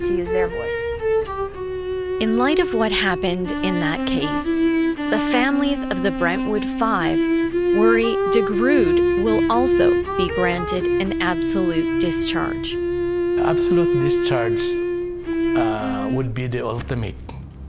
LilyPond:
\new Staff \with { instrumentName = "viola" } { \time 4/4 \tempo 4 = 118 f'8 a'8 ais'4 a'8 g'8 fis'4~ | fis'2~ fis'8. d'4 c'16~ | c'16 d'8 e'4 d'4 c'4~ c'16~ | c'4.~ c'16 e'4 f'4 g'16~ |
g'8. f'4. e'8 f'4 g'16~ | g'16 ais'8 gis'8 f'8 e'2~ e'16~ | e'4 f'2.~ | f'2 e'4 c'4 | }